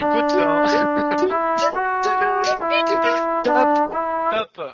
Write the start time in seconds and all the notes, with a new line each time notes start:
0.00 D4
1.29 E4
1.74 F#4
2.60 E4
3.45 D4
3.92 E4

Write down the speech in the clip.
écoute, hein. Top. Top.